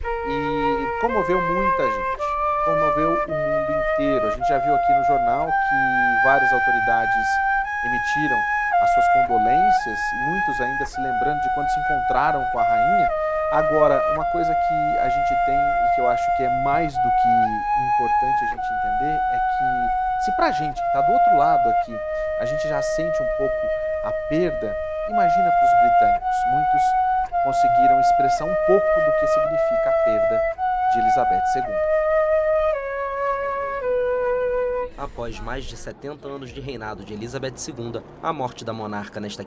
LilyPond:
\new Staff \with { instrumentName = "flute" } { \time 4/4 \tempo 4 = 55 ais'4 c''4 d''4 dis''4 | f''4 g''2 gis''4 | f''8 fis''8 gis''4 fis''4. f''8 | dis''4 f''2~ f''8 fis''8 |
gis''4 fis''2 f''4 | dis''2. f''4 | fis''4 f''4 dis''4 e''4 | fis''4 dis''4 cis''4 b'4 | }